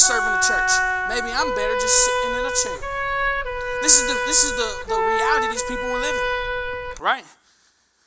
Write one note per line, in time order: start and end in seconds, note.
0.00 1.38 F#4
1.38 2.78 B4
2.81 3.44 C#5
3.44 4.84 B4
4.87 5.55 A4
5.55 6.94 B4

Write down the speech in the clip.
serve in the church. Maybe I'm better just sitting in a chair. This is the, this is the, the reality these people were living, right?